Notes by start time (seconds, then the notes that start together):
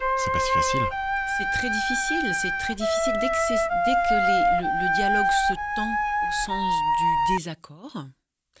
0.00 C5
0.90 G5
2.79 E5
3.69 F5
4.62 G5
5.54 G#5
6.47 A#5